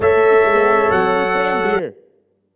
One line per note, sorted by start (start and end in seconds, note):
0.00 0.45 A3
0.00 1.79 A4
0.00 1.79 C#5
0.00 0.91 E5
0.45 0.90 G#3
0.91 1.79 F#3
0.91 1.79 F#5